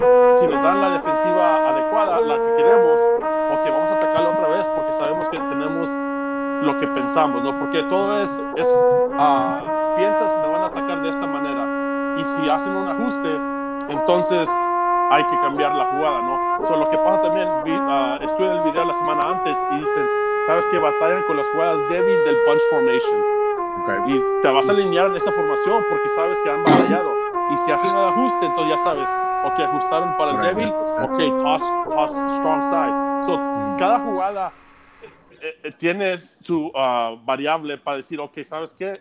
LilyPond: \new Staff \with { instrumentName = "trombone" } { \time 4/4 \tempo 4 = 56 b8 cis'8 dis'4 ais4 dis'4~ | dis'4 cis'2. | b8 cis'8 dis'4 cis'2~ | cis'4 dis'8 f'4 fis'8 f'8 dis'8~ |
dis'8 cis'8 dis'8 f'8 fis'8 gis'4.~ | gis'8 ais'4 gis'8 f'8 g'4 gis'8~ | gis'4. f'4. fis'4~ | fis'8 dis'8 c'8 f'16 dis'16 cis'2 | }